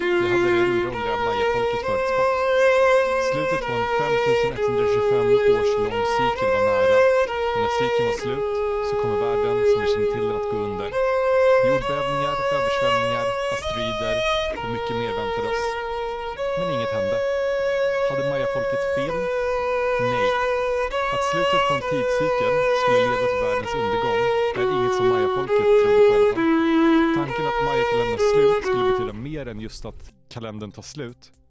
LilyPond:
\new Staff \with { instrumentName = "violin" } { \time 4/4 \tempo 4 = 66 f'4 ais'4 c''2 | ais'4 gis'4. ais'8 c''4 | ais'4 gis'2. | c''4 cis''2 dis''4 |
ais'2 cis''2~ | cis''4 b'2 cis''4 | b'2 ais'4 fis'4 | gis'4 e'4 ais'4 gis'8 fis'8 | }